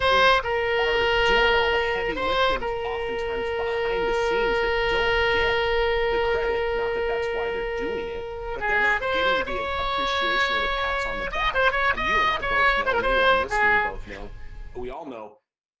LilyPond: \new Staff \with { instrumentName = "oboe" } { \time 4/4 \tempo 4 = 138 c''4 ais'2.~ | ais'4 c''4 ais'2~ | ais'1~ | ais'1~ |
ais'2.~ ais'8. gis'16~ | gis'8. c''4 cis''2~ cis''16~ | cis''2 dis''8 c''8 cis''8 dis''8~ | dis''8 cis''4 c''16 ais'16 c''4 gis'4 | }